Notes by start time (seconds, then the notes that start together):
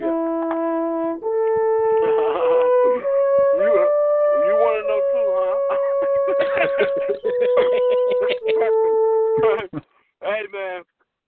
0.00 E4
1.22 A4
2.38 B4
3.01 C#5
3.58 D5
4.81 C#5
7.23 B4
8.41 A4